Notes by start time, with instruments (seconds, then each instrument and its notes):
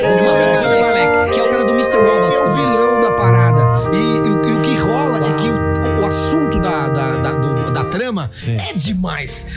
0.00 tuba G#3, trombone D#4, horn C5, trumpet G#5
0.63 tuba A#3, horn A#4, trumpet F5
0.96 trombone D4
1.27 trombone G4, horn C5, trumpet D#5
1.90 tuba A3, trombone F4
2.55 tuba A#3, horn A#4, trumpet D5
3.21 tuba A#2
3.52 trumpet D#5
3.83 tuba D#3, trombone G4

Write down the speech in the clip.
Ele, Rami Malek. Malek. Que é o cara do Mr. Robot Ele é o também. vilão da parada. E, e o, e o que rola é Uau. que o, o assunto da, da, da, do- da trama é demais.